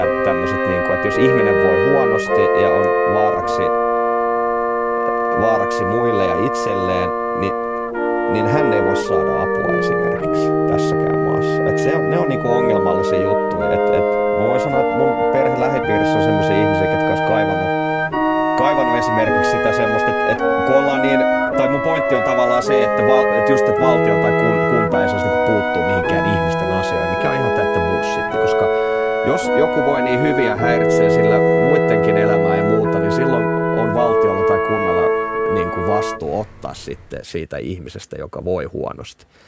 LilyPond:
<<
  \new Staff \with { instrumentName = "trumpet" } { \time 4/4 \tempo 4 = 53 dis''2. d''4~ | d''2. ais'4 | d''4 dis''2. | f''2 g''2 |
ais''4 gis''4 fis''4 e''4 | dis''4 e''4 fis''4 gis''4~ | gis''4 fis''2 e''4~ | e''4 b'4 cis''2 | }
  \new Staff \with { instrumentName = "horn" } { \time 4/4 c''4 ais'4 c''4 ais'4~ | ais'2. f'4 | ais'8 gis'8 g'2 ais'4 | c''4 ais'2. |
dis''2 cis''8 dis''8 cis''4 | c''4 b'2.~ | b'4 cis''4 b'8 fis'8 gis'4~ | gis'2 a'2 | }
  \new Staff \with { instrumentName = "trombone" } { \time 4/4 g'2 f'2~ | f'2. d'4 | ais2. dis'4~ | dis'4 d'4 dis'2 |
fis'4 gis'4 cis'8 dis'8 e'8 fis'8 | gis'2 dis'4 e'4~ | e'2 dis'4 b4~ | b4 e'2. | }
  \new Staff \with { instrumentName = "tuba" } { \time 4/4 c'4 g4 a4 ais4~ | ais2.~ ais8 gis8 | g8 f8 dis2 g4 | gis4 ais4 dis2 |
dis'4 b4 ais8 c'8 cis'4 | gis4 e4 b4 e8 fis8 | gis4 a4 b4 e4~ | e2 a2 | }
>>